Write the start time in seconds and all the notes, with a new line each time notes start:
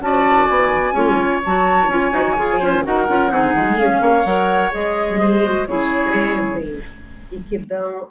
0.00 C#4 F#4 D5 A5
0.46 B3 G#5
0.91 C#4 F4 C#5
1.45 F#3 F#4 A5
1.87 C#4 F4 G#5
2.11 D#4 F#4
2.36 F4 G#4
2.59 C#4 F4 C5
2.83 D#4 F#4 A#4 F#5
3.07 C#4 F4
3.30 C4 D#4 G#4
3.55 G#3
3.79 C#4 F5
4.01 A#3 C#5
4.25 F#3 A#4 F#5
4.71 G#3 G#4 D#5
5.20 C5
5.42 F#4
5.66 C#3 E4 G#4 C#5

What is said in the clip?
conclusão 1, um, ele está dizendo para os amigos que escrevem e que dão